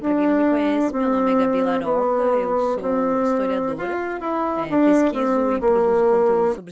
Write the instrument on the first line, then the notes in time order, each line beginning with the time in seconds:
bassoon
0.00 D4
0.92 C4
1.83 B3
2.81 C4
3.78 F4
4.20 E4
4.70 D4
5.13 C4
5.60 A#3